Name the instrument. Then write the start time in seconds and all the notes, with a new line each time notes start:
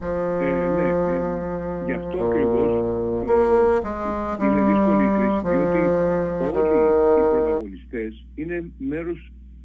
bassoon
0.00 F3
2.17 A#2
3.27 A#3
3.83 G#3
4.38 G3
5.42 F3
6.52 D#3